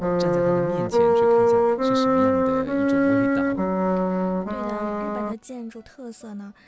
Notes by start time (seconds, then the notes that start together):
0.00 F3
0.91 A#3
1.77 C4
2.65 C#4
3.56 F#3
4.45 G#3